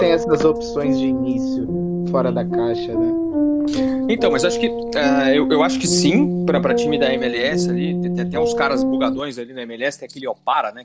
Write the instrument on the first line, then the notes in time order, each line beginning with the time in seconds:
tuba
0.00 A#3
0.82 C4
1.67 F3
2.50 F4
2.93 E4
3.31 D4
3.75 C4
4.19 A#3
5.02 C4
5.85 F3
6.66 A#3
7.50 F3
8.34 A#3
8.73 C4